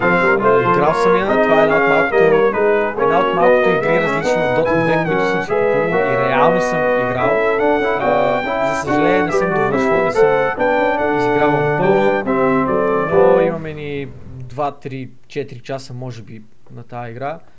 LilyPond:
<<
  \new Staff \with { instrumentName = "trumpet" } { \time 4/4 \tempo 4 = 142 f''4 c''4 cis''4 dis''4 | f''4 dis''8 cis''8 b'4 cis''4 | dis''4 e''4 fis''4 gis''4 | fis''4 e''2 dis''4~ |
dis''4 e''4 fis''4 g''4~ | g''4 fis''4 e''16 d''8. e''4 | fis''4 g''4 fis''2 | g''4 e''4 d''2 | }
  \new Staff \with { instrumentName = "horn" } { \time 4/4 a'8 ais'8 c''8 a'8 ais'4 gis'4~ | gis'4 ais'4 gis'4. fis'8~ | fis'4 gis'4 b'2 | ais'4 b'4 cis''4 b'4~ |
b'4 a'2 d''4 | e''4 a'4 b'8 a'8 g'4 | c''4 b'4 a'2 | b'4 g'4 a'4 g'4 | }
  \new Staff \with { instrumentName = "trombone" } { \time 4/4 c'4 f'2 dis'4 | cis'4 ais4 dis'4 cis'4 | b8 ais8 b8 cis'8 dis'4 e'8 dis'8 | cis'4 gis'4 fis'2~ |
fis'4 e'4 d'8 e'8 fis'4 | e'4 fis'4 g'8 fis'8 e'4 | a'4 d'2.~ | d'4 c'2 b4 | }
  \new Staff \with { instrumentName = "tuba" } { \time 4/4 f8 g8 a8 f8 ais4 c'4 | cis'4 g4 gis4 ais4 | b4 gis4 b4 e4 | fis4 gis4 ais4 b4~ |
b4 cis'4 d'8 cis'8 b4 | cis'4 d'4 g4 c'8 b8 | a4 b8 cis'8 d'4 d4 | g4 c'4 fis4 g4 | }
>>